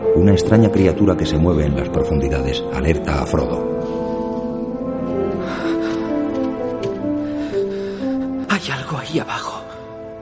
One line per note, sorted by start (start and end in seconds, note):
0.01 0.49 A3
0.49 0.95 A#3
0.95 1.42 D#3
1.42 1.89 F3
1.92 2.87 A#3
2.88 3.33 F#3
3.33 5.12 B3
5.12 5.36 G3
5.36 5.60 F#3
5.60 6.07 E4
6.07 6.31 D4
6.31 6.55 C4
6.57 6.79 B3
6.79 7.00 G3
7.00 7.48 D4
7.51 7.99 G3
7.99 8.44 C4